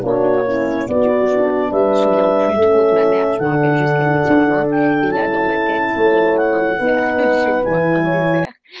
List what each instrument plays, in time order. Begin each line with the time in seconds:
0.00 tuba A#3, horn D4 F#4, clarinet C#5
0.46 horn C#4 E4
0.87 tuba B3, horn B3 F#4, clarinet D5
1.30 horn D4
1.69 tuba G3, horn B4, clarinet E5
2.55 tuba A3, horn C#4 A4
3.39 tuba D3, horn D4, clarinet F#5
4.26 tuba D4
4.70 clarinet G5
5.10 tuba C#4, horn E4, clarinet A5
5.96 tuba A3, horn C#5
6.37 clarinet F#5
6.78 tuba B3, horn D#4 B4
7.62 tuba E3, horn E4, clarinet G#5
8.04 horn C#5